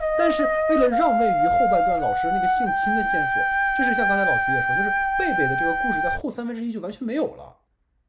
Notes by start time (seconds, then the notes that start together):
0.00 D#5
0.90 F5
1.99 F#5
2.65 G5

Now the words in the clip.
但是为了让位于后半段老师那个性侵的线索，就是像刚才老徐也说，就是贝贝的这个故事在后三分之一就完全没有了。